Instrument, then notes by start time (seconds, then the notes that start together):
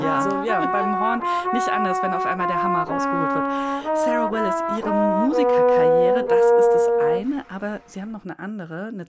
trombone
0.00 C#4
0.47 F#4
1.20 F4
1.44 F#4
2.38 F4
2.88 C#4
3.84 D#4
4.32 E4
4.85 D#4
5.30 B3
6.26 A#3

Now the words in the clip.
Ja. Also ja, beim Horn nicht anders, wenn auf einmal der Hammer rausgeholt wird. Sarah Willis, ihre Musikerkarriere, das ist das eine, aber sie haben noch eine andere, eine